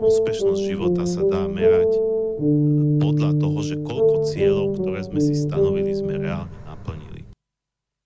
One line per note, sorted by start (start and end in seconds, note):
0.00 0.39 A3
0.39 0.79 G3
0.80 1.18 F3
1.18 1.58 G3
1.59 2.38 A3
2.38 3.96 D3
3.96 4.35 A3
4.39 4.77 G3
4.77 5.12 F#3
5.12 5.52 D3
5.54 6.33 G3